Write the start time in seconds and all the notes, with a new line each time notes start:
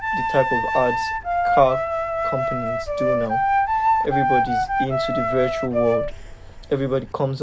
0.00 A5
1.23 F5
1.65 E5
2.86 D5
3.29 G5
3.66 A5
4.10 G5
4.46 F#5
4.67 G5
4.89 E5
5.72 D5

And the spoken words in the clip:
the type of ads car companies do now. Everybody's into the virtual world. Everybody comes